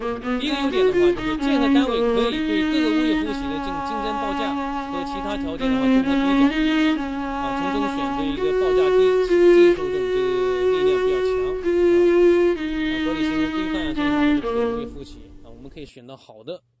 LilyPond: \new Staff \with { instrumentName = "viola" } { \time 4/4 \tempo 4 = 129 ais8 b8 cis'8 fis'8 f'8 dis'8 cis'4 | ais4 dis'2 cis'4~ | cis'1 | c'4 cis'4 dis'4 cis'4~ |
cis'2 fis'2 | f'4 fis'2.~ | fis'4 f'2 dis'4~ | dis'2 d'4 ais4 | }